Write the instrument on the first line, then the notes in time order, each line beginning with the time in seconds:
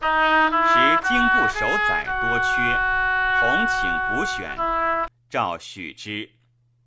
oboe
0.01 D#4
0.50 E4
1.02 F#4
1.53 G#4
2.05 F#4
4.56 E4